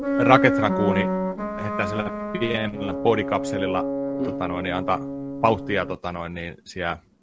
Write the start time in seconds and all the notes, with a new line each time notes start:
0.00 C#4
0.67 F#3
1.36 G#3
2.72 C#3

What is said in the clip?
Rocket Raccooni heittää sillä pienellä bodikapselilla Mm. tota noin, niin antaa vauhtia tota noin, niin siellä,